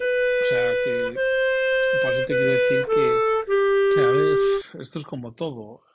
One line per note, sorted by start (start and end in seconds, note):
0.00 1.12 B4
1.15 2.28 C5
2.28 2.86 B4
2.86 3.44 A4
3.47 4.62 G4